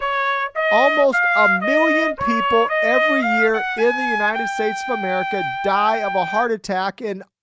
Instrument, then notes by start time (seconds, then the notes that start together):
trumpet
0.00 C#5
0.55 D#5
1.12 F5
1.60 D#5
2.18 C#5
2.68 D#5
3.22 F5
3.53 F#5
3.78 G#5
4.34 G5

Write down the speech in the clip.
Almost a million people every year in the United States of America die of a heart attack, and